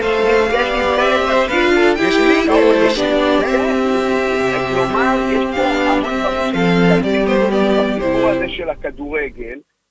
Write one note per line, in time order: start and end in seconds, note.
0.00 0.50 A3
0.00 0.49 A4
0.00 0.49 C5
0.00 0.98 F5
0.49 0.99 B3
0.49 1.47 G4
0.49 1.24 D5
0.98 1.49 C4
0.98 1.47 E5
1.24 1.47 C5
1.47 1.98 D4
1.47 1.96 F4
1.47 1.72 B4
1.47 1.94 F5
1.75 1.98 A4
1.94 2.94 E4
1.94 2.47 E4
1.94 2.47 G4
1.94 2.44 G5
2.47 2.96 A3
2.47 2.94 A4
2.47 2.97 C5
2.94 3.40 B3
2.94 3.44 D4
2.94 6.51 G4
2.94 3.46 D5
3.40 4.39 C4
3.40 5.54 C4
3.47 5.51 E5
4.40 4.89 C3
4.94 5.55 C4
5.51 6.05 D4
5.51 6.00 F5
5.57 6.04 B3
6.03 6.53 C4
6.03 7.26 C4
6.03 6.53 E5
6.53 7.02 F3
6.53 7.03 A4
6.53 7.02 F5
7.02 7.99 G3
7.02 8.51 G4
7.02 7.27 D5
7.26 7.38 B3
7.26 7.51 C5
7.39 7.49 A3
7.49 7.98 B3
7.49 7.99 D5
7.99 8.48 C3
7.99 8.52 E4
7.99 8.49 C5